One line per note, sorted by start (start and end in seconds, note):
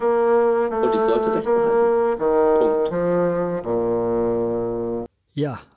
0.00 0.69 A#3
0.69 1.42 A3
1.44 2.17 A#3
2.18 2.89 D#3
2.89 3.62 F3
3.63 5.06 A#2